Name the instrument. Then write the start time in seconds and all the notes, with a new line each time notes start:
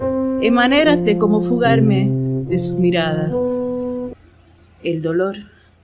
tuba
0.00 C4
0.84 F3
1.64 C3
2.48 F3
3.28 B3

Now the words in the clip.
en maneras de cómo fugarme de su mirada. El dolor